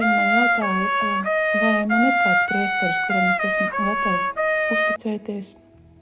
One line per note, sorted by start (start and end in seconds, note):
0.00 0.61 F5
0.61 1.23 C#5
1.24 1.86 D#5
1.89 2.47 F5
2.47 3.09 F#5
3.09 3.39 F5
3.39 3.70 D#5
3.71 4.33 C#5
4.36 4.96 D#5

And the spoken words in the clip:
viņa man jautāja, vai man ir kāds priesteris, kuram es esmu gatava uzticēties.